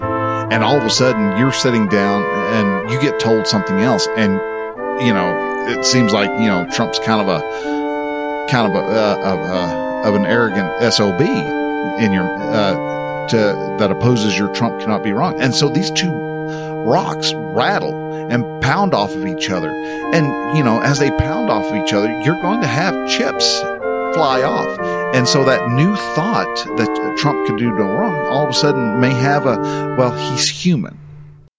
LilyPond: <<
  \new Staff \with { instrumentName = "trumpet" } { \time 4/4 \tempo 4 = 63 a'8 b'8 c''4 d''4 c''4~ | c''4 d''4 e''8 f''8 g''4 | fis''4 g''4 a''4 g''4~ | g''4 fis''4 g''2~ |
g''1~ | g''8 gis''4. g''2~ | g''4 f''8 dis''8 d''8 dis''8 d''4 | c''4 d''4 ais'4 a'4 | }
  \new Staff \with { instrumentName = "horn" } { \time 4/4 e'4 a'4 b'4 a'4~ | a'4 g'2 a'4~ | a'4 ais'4 c''4 ais'8 a'8~ | a'8 ais'8 c''4 ais'2~ |
ais'1~ | ais'1 | dis''8 d''8 c''8 ais'8 a'4 ais'4 | a'8 g'8 a'4 g'4. fis'8 | }
  \new Staff \with { instrumentName = "trombone" } { \time 4/4 c'8 d'8 e'4 f'4 e'4~ | e'4 d'4 c'8 d'8 e'4 | d'2 dis'4 e'4 | d'1 |
dis'1~ | dis'4 f'4 dis'4. f'8 | g'4 c'4 f'2 | fis'8 g'8 d'2. | }
  \new Staff \with { instrumentName = "tuba" } { \time 4/4 a,4 a4 gis4 a4~ | a4 b4 c'4 cis'4 | d'4 g4 c'4 cis'4 | d'4 d4 g2 |
dis1 | dis'4 d'4 dis'4. d'8 | c'8 ais8 a8 g8 f4 ais4 | dis'4 fis4 g4 d4 | }
>>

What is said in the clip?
And all of a sudden you're sitting down and you get told something else. And, you know, it seems like, you know, Trump's kind of a, kind of a, uh, of a, of an arrogant SOB in your, uh, to, that opposes your Trump cannot be wrong. And so these two rocks rattle and pound off of each other. And, you know, as they pound off of each other, you're going to have chips fly off. And so that new thought that Trump could do no wrong all of a sudden may have a, well, he's human.